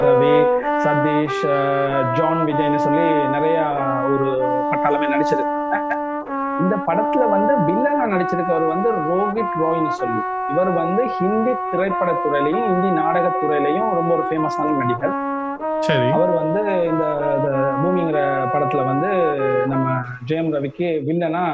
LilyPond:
\new Staff \with { instrumentName = "trombone" } { \time 4/4 \tempo 4 = 96 b4 d'4 g'4 e'4 | d'2 cis'4 d'4~ | d'2 cis'4 d'4~ | d'4 fis'2 f'4 |
fis'2. f'4 | fis'2. f'4 | cis'4 dis'2 e'8 dis'8 | cis'4 fis'2 gis'8 e'8 | }